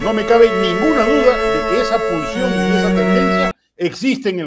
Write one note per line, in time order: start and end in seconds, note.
0.00 2.35 A3
0.00 2.35 A4
0.00 3.51 C#5
0.00 2.34 E5
2.34 3.51 F#3
2.34 3.51 A#4
2.34 2.93 F#5
2.95 3.51 E5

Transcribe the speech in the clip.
No me cabe ninguna duda de que esa pulsión y esa tendencia existe en el